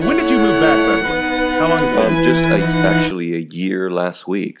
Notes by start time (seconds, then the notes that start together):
0.00 A3 E4 C#5 F#5
1.02 D#4 B4
1.08 B3
2.06 E3 E4 G#5
2.57 D#4 F#5